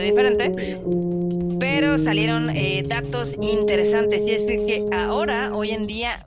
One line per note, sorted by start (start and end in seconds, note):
0.00 0.41 G#3
0.41 0.83 F#3
0.85 1.68 F3
1.68 2.53 D#3
2.53 3.37 C#3
3.37 5.90 G#3